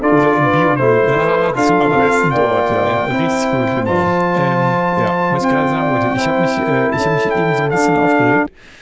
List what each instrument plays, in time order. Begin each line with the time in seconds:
0.00 tuba D4, trombone F4, horn A4, trumpet D5
0.42 horn B4
0.76 tuba A3, trombone E4, trumpet C5, horn C5
1.18 horn B4
1.54 tuba D4, trombone F4, horn A4, trumpet F5
1.94 tuba C4
2.30 tuba A#3, horn D5, trumpet G5
3.09 tuba C4, trombone E4, horn C5
3.85 tuba F3, trombone F4, trumpet A5
5.40 tuba C4, trumpet G5
5.78 horn D5
6.15 trombone E4, horn C5
6.56 horn A#4
6.92 tuba C#4, horn A4, trumpet A5
7.30 trumpet G5
7.70 trombone D4, tuba D4, trumpet F5